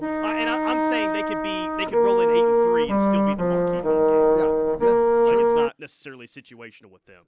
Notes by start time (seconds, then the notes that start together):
0.00 D#4
1.91 A#3
2.87 G3
3.37 F3
3.82 D#3
4.79 A#3